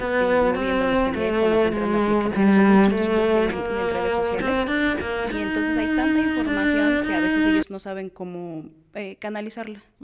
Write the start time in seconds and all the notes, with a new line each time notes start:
0.00 B3
0.55 C4
1.14 A3
1.72 G#3
2.35 G3
2.91 A3
3.51 A#3
4.41 C4
4.67 D4
5.00 A#3
5.31 D#4
6.45 D4
7.03 D#4